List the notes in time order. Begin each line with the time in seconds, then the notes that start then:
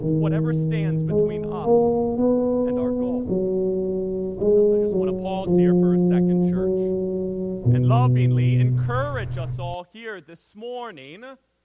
0.00 D#3
1.09 G#3
1.64 A#3
2.17 B3
3.28 F#3
4.39 G#3
4.90 F#3
5.45 F3
6.55 F#3
7.65 B2